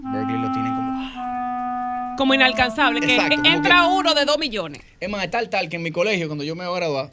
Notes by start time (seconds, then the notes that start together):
0.00 C4
1.12 B3
2.22 A3
2.76 D4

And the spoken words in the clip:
Berkeley lo tienen como, "Ah". Como inalcanzable, que Exacto, entra uno de dos millones. Es más, es tal, tal que en mi colegio, cuando yo me iba a graduar,